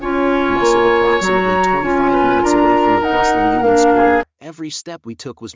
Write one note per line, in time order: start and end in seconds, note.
0.00 0.59 C#4
0.00 1.22 F4
0.00 2.12 C#5
0.00 1.21 G#5
0.59 1.20 A#3
1.20 1.81 F#3
1.20 1.81 F#4
1.20 1.83 A#5
1.81 2.42 C#4
1.81 3.02 F4
1.81 2.44 G#5
2.12 2.42 B4
2.42 3.01 D4
2.42 3.94 A#4
2.42 3.03 A#5
3.01 3.61 D#4
3.01 3.62 D#4
3.01 3.62 F#5
3.61 4.22 A#3
3.61 4.23 D4
3.61 4.22 F5
3.95 4.23 G#4